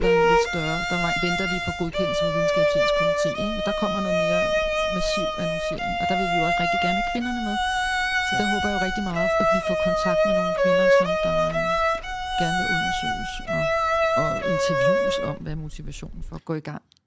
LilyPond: \new Staff \with { instrumentName = "violin" } { \time 4/4 \tempo 4 = 125 ais'4 f''2. | d''2. dis''4~ | dis''1 | f''2. fis''4~ |
fis''2. e''4 | dis''2 cis''4 dis''4 | e''4 fis''2. | e''2 cis''2 | }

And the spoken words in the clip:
der en lidt større... Der venter vi på godkendelse fra videnskabsetisk komité, ikke? men der kommer noget mere massiv annoncering. Og der vil vi jo også rigtig gerne have kvinderne med. Så ja. der håber jeg jo rigtig meget, at vi får kontakt med nogle kvinder, som der øh, gerne vil undersøges og, og interviews om, hvad er motivationen for at gå i gang.